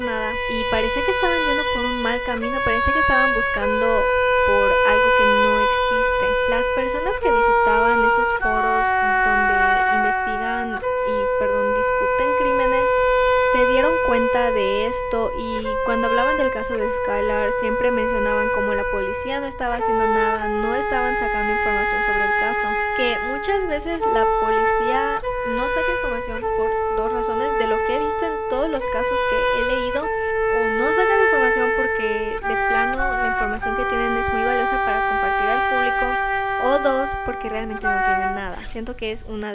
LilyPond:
\new Staff \with { instrumentName = "oboe" } { \time 4/4 \tempo 4 = 50 b'2 cis''4 b'4~ | b'2 ais'4 fis'4~ | fis'4 b'2.~ | b'4 c''4 b'2~ |
b'8 a'8 gis'2. | a'4 b'4 a'2 | b'4 a'2 g'8 fis'8 | g'2.~ g'8 fis'8 | }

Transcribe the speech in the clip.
nada y parecía que estaban yendo por un mal camino, parecía que estaban buscando por algo que no existe. Las personas que visitaban esos foros donde investigan y, perdón, discuten crímenes se dieron cuenta de esto y cuando hablaban del caso de Skylar siempre mencionaban como la policía no estaba haciendo nada, no estaban sacando información sobre el caso. Que muchas veces la policía no saca información por dos razones de lo que he visto en todos los casos que he leído o no sacan información porque de plano la información que tienen es muy valiosa para compartir al público o dos porque realmente no tienen nada. Siento que es una